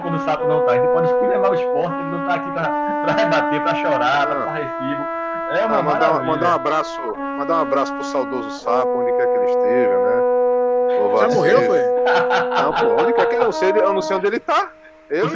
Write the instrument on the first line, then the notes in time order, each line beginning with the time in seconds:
trombone
0.00 C#4
0.37 B3
1.86 C#4
2.62 D4
4.13 E4
7.13 C#4
8.61 B3
12.75 A#3
13.50 D#4